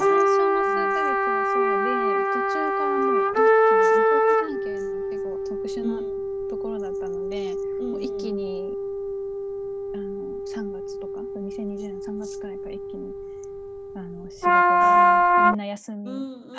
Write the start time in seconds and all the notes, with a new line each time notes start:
0.00 G4
3.34 A4
4.44 G4
14.42 F4